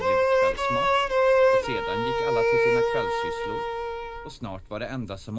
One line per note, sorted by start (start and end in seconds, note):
0.00 0.54 C5
0.57 1.09 C#5
1.09 1.62 C5
1.62 4.30 A#4